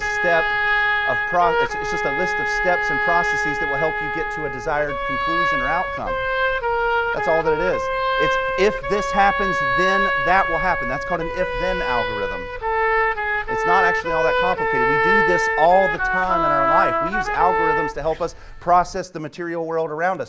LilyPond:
\new Staff \with { instrumentName = "oboe" } { \time 4/4 \tempo 4 = 107 gis'2~ gis'8 ais'8 gis'4~ | gis'1~ | gis'8. cis''2 c''4 ais'16~ | ais'8. gis'8 ais'8 c''2 cis''16~ |
cis''1 | b'2~ b'8 a'4 gis'8 | a'4 b'4 a'2 | gis'8 fis'8 e'4. fis'16 gis'16 a'4 | }